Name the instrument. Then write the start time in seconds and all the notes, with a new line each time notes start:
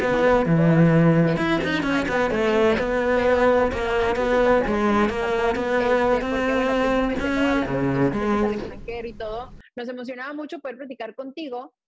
cello
0.00 B3
0.45 E3
1.36 E4
1.63 D#4
1.82 C#4
2.08 B3
2.30 A3
2.78 B3
3.72 A#3
4.15 B3
4.67 G#3
5.09 A#3
5.55 B3
6.21 C4
7.19 C#4
7.65 C#3
8.11 G#3